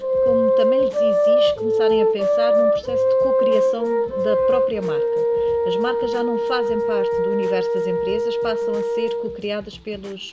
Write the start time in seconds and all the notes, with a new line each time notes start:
0.00 C5
0.93 D5
1.56 A4
2.17 D5
2.83 C5
3.78 A#4
4.10 C5
4.73 A#4